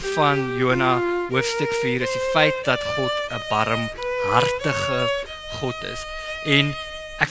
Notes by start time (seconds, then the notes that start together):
0.01 G4
0.69 F4
1.30 A#4
1.98 C5
2.63 D5
3.28 D#5
3.97 B4
4.59 C#5
5.25 D#5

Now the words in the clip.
van Jona hoofstuk 4 is die feit dat God 'n barmhartige God is. En ek